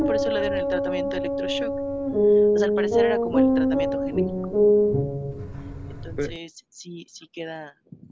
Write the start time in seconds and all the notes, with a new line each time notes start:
0.00 C#4
2.13 G#3
2.91 A#3
3.33 C4
3.72 C#4
4.14 F#3
4.52 G#3
4.93 C#3